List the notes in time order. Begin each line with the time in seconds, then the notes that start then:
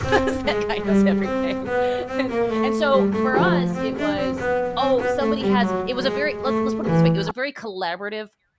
0.03 C4
0.45 G#3
0.85 G3
1.23 C4
1.66 B3
2.08 C4
2.29 A#3
2.50 A3
2.91 G3
3.13 A3
3.37 F3
3.74 C4
3.98 D4
4.16 C4
4.40 B3
4.77 C4
5.00 B3
5.20 A3
5.41 G3
5.61 F#3
6.02 G#3
6.44 A3
6.87 E3